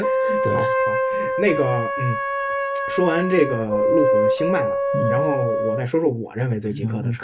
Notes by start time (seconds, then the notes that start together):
0.01 C5
1.46 C#5
3.69 C5
4.37 C#5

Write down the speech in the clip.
对，好好，那个嗯。说完这个路虎的星脉了，嗯然后我再说说我认为最极客的车。